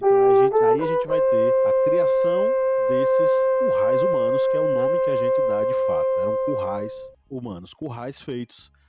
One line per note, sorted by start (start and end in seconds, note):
0.01 0.51 G4
0.51 0.78 A4
0.79 1.06 B4
1.08 7.15 C5